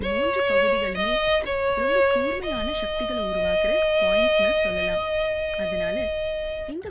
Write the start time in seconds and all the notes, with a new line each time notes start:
0.02 C#5
0.94 D#5
1.45 C#5
2.42 D#5